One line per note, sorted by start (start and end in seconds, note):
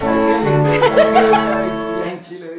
0.00 0.42 A3
0.00 0.40 C#4
0.00 0.42 E4
0.00 0.63 A4
0.42 0.85 D3
0.42 0.82 D4
0.42 0.63 F#4
0.63 0.83 G#4
0.63 0.86 B4
0.82 2.08 A3
0.82 2.08 E4
0.82 2.08 A4
0.82 2.08 C#5